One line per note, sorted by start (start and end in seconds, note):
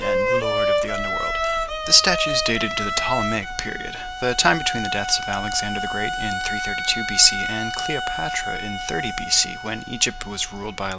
0.00 0.41 C5
0.41 0.84 D5
0.87 1.68 E5
1.68 2.53 D#5
2.54 3.39 E5
3.41 10.91 F#5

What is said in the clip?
and lord of the underworld. This statue is dated to the Ptolemaic period, the time between the deaths of Alexander the Great in 332 BC and Cleopatra in 30 BC, when Egypt was ruled by a